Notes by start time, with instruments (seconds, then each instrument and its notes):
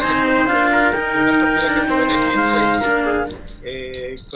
0.00 cello C4 D#4, trumpet C5, clarinet G#5
0.28 clarinet G5
0.46 cello D4 F4, clarinet F5
0.71 trumpet A#4
0.91 cello D#4, clarinet G5
1.66 cello D4
1.88 cello C4, trumpet C5
2.10 cello A#3
2.34 cello G#3, clarinet F5
2.80 cello A#3 D4, trumpet A#4
3.05 trumpet G#4